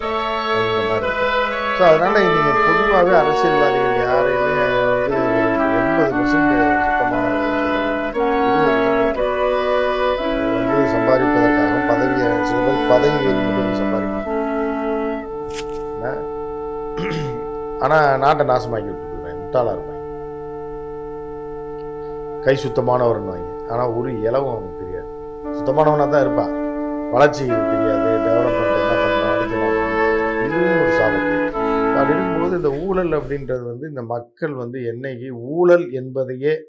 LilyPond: <<
  \new Staff \with { instrumentName = "flute" } { \time 4/4 \tempo 4 = 59 e''2. fis''4 | d''4 e''4 fis''4 e''4 | fis''8 e''8 d''4 e''4 fis''4~ | fis''4 e''2 fis''4~ |
fis''1~ | fis''1~ | fis''2. e''4 | d''4 cis''4 b'4 a'4 | }
  \new Staff \with { instrumentName = "oboe" } { \time 4/4 cis''4 b'8 cis''8 d''4 cis''4 | b'4 a'8 g'8 fis'4 b'4 | cis''4 b'4. a'4. | b'2 a'2~ |
a'1~ | a'1~ | a'1 | b'4 a'4 gis'4 e'4 | }
  \new Staff \with { instrumentName = "clarinet" } { \time 4/4 a'4 b'4 a'8 gis'8 fis'4~ | fis'4 e'4 d'2 | cis'4 fis'4 e'4 d'4~ | d'2 cis'4 d'4~ |
d'1~ | d'1~ | d'2. e'4~ | e'2~ e'8 d'8 cis'4 | }
  \new Staff \with { instrumentName = "bassoon" } { \time 4/4 a4 gis4 a4 ais4 | b4 cis'4 d'4 gis4 | ais4 b4 cis'4 d'8 cis'8 | b8 a8 g4 a4 d4~ |
d1~ | d1~ | d4 d'2 cis'4 | gis4 a4 e4 a,4 | }
>>